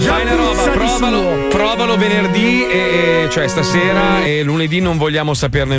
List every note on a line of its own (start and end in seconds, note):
0.00 0.84 B3
0.00 0.86 D#4
0.00 1.28 F#4
0.00 0.86 B4
0.84 1.69 A#3
0.84 1.72 C#4
0.84 2.57 C#5
1.28 1.71 G#4
1.71 2.56 F#3
1.71 3.86 F#4
1.71 2.53 A#4
2.53 3.42 B3
2.53 3.39 B4
2.53 3.43 D#5
3.42 4.27 F#3
3.42 4.27 A#4
3.42 4.27 C#5
3.87 4.27 E4